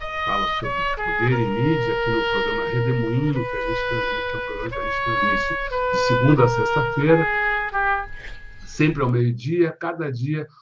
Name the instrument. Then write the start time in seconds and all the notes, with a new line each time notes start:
oboe
0.00 D#5
0.63 C#5
0.97 G#4
1.31 A#4
3.34 B4
4.71 C#5
5.71 B4
6.36 A#4
7.07 G#4
7.72 G4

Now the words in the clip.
fala sobre poder e mídia aqui no programa Redemoinho, que a gente transmite, que é um programa que a gente transmite de segunda a sexta-feira, sempre ao meio-dia, cada dia